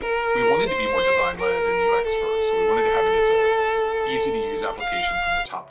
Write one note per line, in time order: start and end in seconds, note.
0.01 0.66 A#4
0.66 1.34 C5
1.38 2.04 A#4
2.04 4.77 A4
4.79 5.46 F5